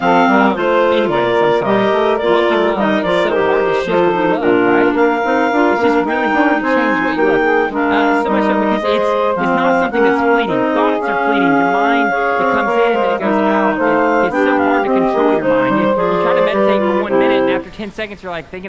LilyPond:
<<
  \new Staff \with { instrumentName = "clarinet" } { \time 4/4 \tempo 4 = 109 f''4 c''4 d''4 dis''4 | d''4 dis''8 d''8 c''2 | ais'4 f''2 g''4 | gis''4 g''4 f''4 dis''4~ |
dis''4 f''4 fis''8 f''8 dis''4 | f''1 | e''4 f''4 g''8 f''8 dis''4 | c''4 d''2 c''4 | }
  \new Staff \with { instrumentName = "saxophone" } { \time 4/4 a'8 ais'8 c''4 ais'2~ | ais'2. a'4 | f'4 ais'2. | c''4 g'8 gis'8 ais'2 |
c''2 ais'4. gis'8~ | gis'2 cis''4. c''8 | ais'4 c''4 g'2 | c''2 b'4 g'4 | }
  \new Staff \with { instrumentName = "clarinet" } { \time 4/4 c'4 f'2 g'4 | f'4 dis'8 f'8 g'4 f'8 dis'8 | d'4. dis'8 f'8 d'8 dis'4~ | dis'2 d'4 dis'4 |
gis'4 c'4 cis'4 dis'4 | cis'2 gis'4 ais'4 | dis'2 d'4 c'8 d'8 | dis'4 gis'4 g'8 f'8 e'4 | }
  \new Staff \with { instrumentName = "bassoon" } { \time 4/4 f8 g8 a4 ais4 g8 a8 | ais8 a8 g8 f8 dis4 f4 | ais,4 ais8 c'8 d'8 ais8 dis'8 d'8 | c'4 ais4 gis4 g4 |
gis4 f4 ais4 c'4 | cis'2~ cis'8 c'8 ais8 gis8 | g4 a4 b4 c'8 ais8 | gis8 g8 f4 g4 c4 | }
>>